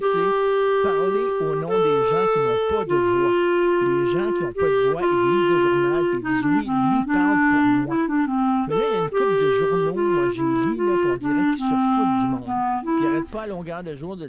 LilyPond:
\new Staff \with { instrumentName = "clarinet" } { \time 4/4 \tempo 4 = 145 g'1 | a'2. f'4~ | f'2. g'4 | f'2. dis'8 d'8 |
c'4 d'2 e'8 d'8 | c'4 a'4 g'2 | f'4 e'4 f'4 d'4 | c'2 b4 e'4 | }